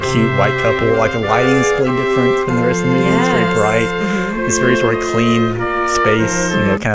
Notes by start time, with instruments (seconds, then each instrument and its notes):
0.00 double bass C3, viola G4, trumpet C5, oboe E5
0.60 double bass C4
0.93 oboe F5
1.22 double bass B3, viola G#4, trumpet D5
1.83 double bass C4, viola G4, trumpet C5, oboe E5
2.47 double bass F3, viola A4, oboe F5
4.31 double bass A3, viola F4, oboe C5
4.92 oboe D#5
5.56 double bass A#3, trumpet A#4, oboe D5
6.18 double bass F3, viola D#4, oboe C5
6.49 trumpet A4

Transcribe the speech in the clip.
a cute white couple. Like, the lighting is completely different than the rest of the movie. It's very Yes. bright. It's very sort of clean space. You know, kind